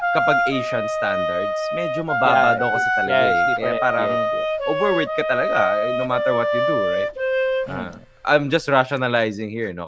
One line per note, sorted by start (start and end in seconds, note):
0.00 0.51 F5
0.51 2.03 D#5
2.07 2.57 F5
2.57 3.08 F#5
3.08 3.59 F5
3.60 4.59 D#5
4.59 5.06 C#5
5.06 6.07 D#5
6.09 7.11 D5
7.15 7.66 C5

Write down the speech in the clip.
kapag Asian standards, medyo mababa yeah, daw kasi it's- talaga yeah, it's eh. Kaya parang Yes, yes. overweight ka talaga eh, no matter what you do, right? Ah, I'm just rationalizing here, no?